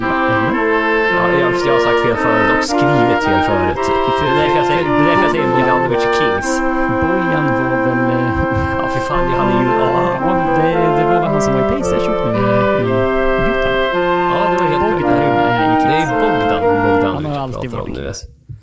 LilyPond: <<
  \new Staff \with { instrumentName = "flute" } { \time 4/4 \tempo 4 = 112 c''2. d''4 | dis''4 f''4 g''8 gis''8 ais''4 | a''4 ais''4 a''4 g''4~ | g''1~ |
g''4 a''2 g''4 | f''4 e''4 d''2 | e''2 a''2 | f''4 g''4 f''2 | }
  \new Staff \with { instrumentName = "oboe" } { \time 4/4 g'4 a'2 ais'4 | a'4 ais'2 c''4~ | c''4 d''4 a'4 d''4 | c''1~ |
c''1~ | c''2. b'4 | c''1 | ais'2 c''4 ais'4 | }
  \new Staff \with { instrumentName = "clarinet" } { \time 4/4 e'2 f'2 | dis'4 f'4 dis'8 f'8 g'4 | f'1 | e'1~ |
e'4 f'2 e'4 | f'4 g'4 a'4 g'4~ | g'2 f'2~ | f'4 dis'2 d'4 | }
  \new Staff \with { instrumentName = "bassoon" } { \time 4/4 c'4 a4 f4 ais4 | c'4 d'4 dis'4 e'4 | f'4 d'4 c'4 ais4 | c'1~ |
c'4 f8 g8 a8 f8 c'8 b8 | a4 g4 f4 g4 | c2 f2 | d'4 dis'4 a4 ais4 | }
>>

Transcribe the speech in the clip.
Eller? Ja, jag, jag har sagt fel förut och skrivit fel förut. För- Det är därför för- jag säger, det är därför jag säger Bojan- Bogdanovic i Kings. Bojan var väl... eh, Ja, för fan det är han i Utah. Ah. Ja, det, det var väl han som var i Pacers och nu är i Utah va? Ja, du var helt korrekt. Det, är, Bogdan är ju, Kings. det är ju Bogdan Bogdanovic jag pratar om nu.